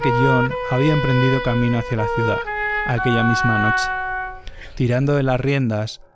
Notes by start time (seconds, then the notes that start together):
0.00 A#4
0.49 B4
1.97 A#4
2.45 G#4
2.96 F#4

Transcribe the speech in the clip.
que John había emprendido camino hacia la ciudad, aquella misma noche. Tirando de las riendas,